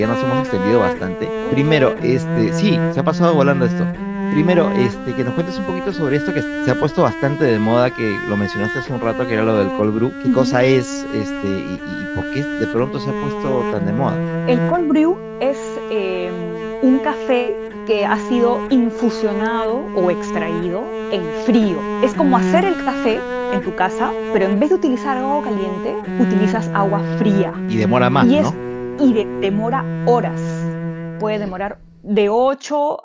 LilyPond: \new Staff \with { instrumentName = "cello" } { \time 4/4 \tempo 4 = 61 c'8 b8 a4 e4 f4 | g4 c'4 d'4 e'4 | f'4 c'4 cis'2 | d'4 gis4 e4 a4~ |
a2 gis4 a4 | gis4 a4 gis8 fis8 cis'8 b8 | a4 gis4. fis8 e4 | fis4 b,4 e2 | }